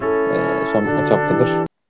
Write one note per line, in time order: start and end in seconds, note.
0.00 0.82 A3
0.00 0.84 C#4
0.00 0.83 E4
0.00 1.66 A4
0.83 1.27 D3
0.83 1.66 D4
0.83 1.25 F#4
1.26 1.66 E3
1.26 1.66 G4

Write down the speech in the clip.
Ee, son birkaç haftadır.